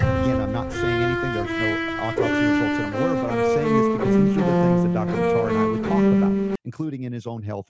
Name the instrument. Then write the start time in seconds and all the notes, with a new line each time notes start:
double bass
0.00 C4
0.73 F4
1.44 E4
2.21 D4
2.92 C4
3.29 A#3
3.64 A3
4.03 G3
4.39 F3
5.14 A#3
5.48 A3
5.86 G3